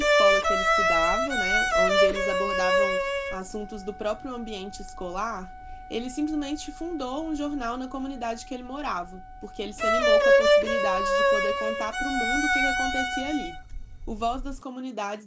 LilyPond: \new Staff \with { instrumentName = "violin" } { \time 4/4 \tempo 4 = 141 d''4 e''2 fis''4 | e''8 d''8 cis''2. | fis''1~ | fis''1~ |
fis''1~ | fis''2. e''8 d''8 | cis''8 d''8 cis''2. | fis''1 | }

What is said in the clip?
escola que ele estudava, né, onde eles abordavam assuntos do próprio ambiente escolar, ele simplesmente fundou um jornal na comunidade que ele morava, porque ele se animou com a possibilidade de poder contar para o mundo o que, que acontecia ali. O Voz das Comunidades,